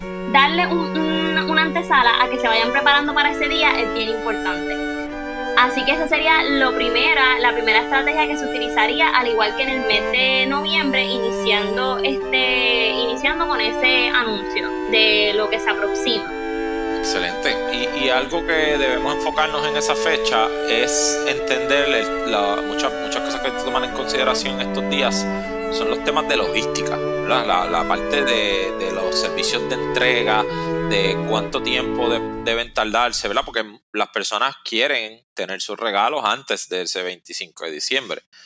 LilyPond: <<
  \new Staff \with { instrumentName = "violin" } { \time 4/4 \tempo 4 = 59 cis''2 d''4 e''4 | fis''4 g''4 e''4 fis''4~ | fis''4 g''4 ais''2 | a''2. g''4~ |
g''2 a''2 | fis''4 e''4 fis''2 | e''2 d''4 e''8 d''8 | cis''4 b'2 a'4 | }
  \new Staff \with { instrumentName = "violin" } { \time 4/4 ais'2 b'4 a'4~ | a'4 b'4 a'2~ | a'4 ais'8 c''8 d''2 | dis''4 d''4 b'2 |
a'4 b'4 a'4 cis''4 | d''4 e''4 d''4. cis''8 | b'4 a'2 b'4~ | b'8 a'4. gis'4 e'4 | }
  \new Staff \with { instrumentName = "viola" } { \time 4/4 fis'2. e'4 | d'2 e'4 d'4~ | d'2 g'2~ | g'4 f'4 fis'4 g'4 |
e'4 d'4 e'4 a'4~ | a'2. d'4~ | d'4 cis'4 fis'4 e'4~ | e'8 fis'16 g'16 fis'4 e'8 d'8 cis'4 | }
  \new Staff \with { instrumentName = "cello" } { \time 4/4 fis2 b4 cis'4 | d'4 b4 cis'4 d'4~ | d'4 ais8 a8 g2 | c'4 d'4 dis'4 e'4 |
cis'4 b4 cis'4 a4 | d'4 cis'4 d'8 cis'8 b8 a8 | g4 a4 d4 gis4 | a4 d4 e4 a,4 | }
>>